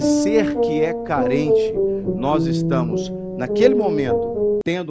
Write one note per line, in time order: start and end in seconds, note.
0.00 0.54 D4
0.54 1.12 A#3
1.16 1.45 B3
1.45 1.74 A3
1.74 2.03 G3
2.05 2.30 F#3
2.30 2.88 E3
2.90 3.47 F#3
3.47 4.05 G#3
4.08 4.34 A#3
4.34 4.61 G#3